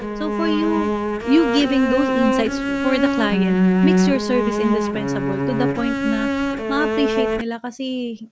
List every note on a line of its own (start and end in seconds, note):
0.00 1.20 G#3
1.20 1.61 A#3
1.63 2.45 C4
2.47 3.29 C#4
3.30 4.11 F#3
4.11 4.94 G#3
4.94 5.75 C#3
5.75 6.57 C#4
6.57 7.39 A3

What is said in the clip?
So, for you, you giving those insights for the client makes your service indispensable to the point na ma-appreciate nila kasi